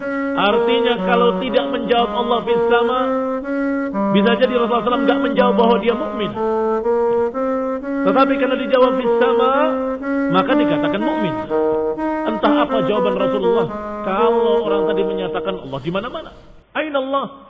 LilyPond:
\new Staff \with { instrumentName = "bassoon" } { \time 4/4 \tempo 4 = 123 cis'4 ais4 fis4 cis4 | gis4 ais4 c'4 cis'4 | g4 gis4 cis'4 g4 | gis4 a4 ais4 c'4 |
cis'2 c'8 ais4 c'8~ | c'8 cis'4 d'4 dis'4 dis8~ | dis8 dis'4 d'8 c'8 b8 c'8 ais8 | gis4 ais4 dis2 | }